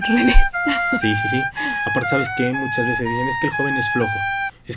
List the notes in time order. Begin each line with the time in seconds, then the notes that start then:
0.00 G5
0.52 F5
1.01 G5
1.55 G#5
2.02 F5
2.25 F#5
2.52 G#5
3.04 A#5
3.51 G#5
4.00 G5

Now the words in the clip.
revés. Sí, sí, sí. Aparte, ¿sabes que Muchas veces dicen, es que el joven es flojo, es